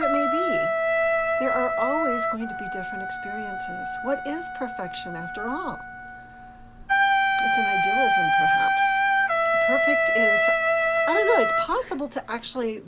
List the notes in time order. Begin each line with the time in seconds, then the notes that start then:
0.00 E5
2.38 F#5
6.88 G5
9.28 E5